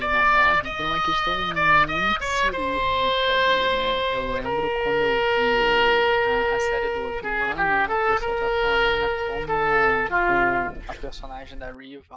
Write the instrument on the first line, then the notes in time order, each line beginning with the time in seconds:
oboe
0.00 D5
0.64 D#5
1.55 D5
1.87 D#5
2.20 C#5
2.52 C5
4.44 A#4
7.23 G#4
7.56 G4
7.88 A4
8.21 A#4
9.48 A4
10.10 F4